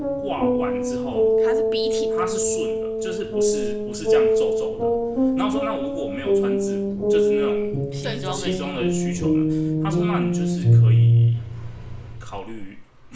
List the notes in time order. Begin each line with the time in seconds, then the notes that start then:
0.00 C#4
0.40 B3
1.12 A3
3.31 G#3
4.04 A3
4.79 A#3
5.15 C4
5.52 C#4
6.24 G3
7.00 G#3
7.72 C#3
8.44 F#3
8.79 F3
9.21 D#3
9.91 F3
10.63 A#2